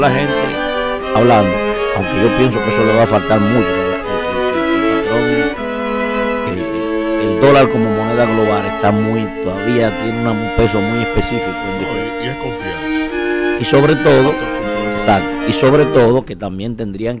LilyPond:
<<
  \new Staff \with { instrumentName = "violin" } { \time 4/4 \tempo 4 = 119 g''2 dis''2 | gis''4 fis''4 e''2 | dis''4 e''4 fis''4 e''4~ | e''4 cis''2 e''4~ |
e''2. f''4~ | f''1~ | f''4 g''4 gis''4 g''4~ | g''4 f''4. dis''4. | }
  \new Staff \with { instrumentName = "violin" } { \time 4/4 b'8 c''8 d''4 c''4. cis''8 | dis''4 c''4 cis''2 | b'4. a'4. b'4~ | b'4 a'2.~ |
a'1 | ais'1~ | ais'1 | c''2 ais'2 | }
  \new Staff \with { instrumentName = "viola" } { \time 4/4 d'4. g'4. gis'4 | dis'4 gis'2 a'4 | gis'8 fis'8 e'4 d'8 cis'8 b4~ | b4 e'2 cis'4~ |
cis'2. d'4~ | d'1~ | d'4 dis'4 f'4 dis'4~ | dis'2 d'4 g'4 | }
  \new Staff \with { instrumentName = "cello" } { \time 4/4 g8 a8 b4 c'4 gis8 ais8 | c'4 gis4 cis'2 | b4 cis'4 d'4 gis4~ | gis4 a2.~ |
a2. d'8 c'8 | ais1~ | ais4 dis'4 d'4 dis'8 d'8 | c'8 ais8 gis4 ais4 dis4 | }
>>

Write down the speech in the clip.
la gente hablando, aunque yo pienso que eso le va a faltar mucho, o sea, el, el- el- el patrón, eh, el, el dólar como moneda global está muy, todavía tiene un peso muy específico en No, y, y es confianza. y sobre todo, confianza. exacto, y sobre todo que también tendrían